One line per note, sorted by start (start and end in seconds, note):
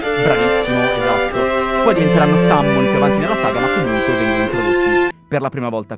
0.00 0.35 D4
0.00 0.65 A4
0.00 1.30 D5
0.00 0.64 F5
0.35 0.64 C4
0.64 1.28 B3
0.64 1.93 G4
0.64 0.97 G5
1.00 1.32 F5
1.31 1.94 C4
1.31 2.57 C5
1.31 1.94 E5
1.94 2.57 F3
1.94 2.57 A4
1.94 3.22 D5
2.57 3.21 G3
2.57 4.48 G4
2.57 3.21 B4
3.23 3.56 C4
3.23 5.11 C5
3.23 3.53 E5
3.53 3.84 D4
3.53 3.85 F5
3.84 4.48 E4
3.84 4.50 G5
4.50 5.11 F4
4.50 5.11 A5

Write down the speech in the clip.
Bravissimo, esatto. Poi diventeranno summon più avanti nella saga, ma comunque vengono introdotti per la prima volta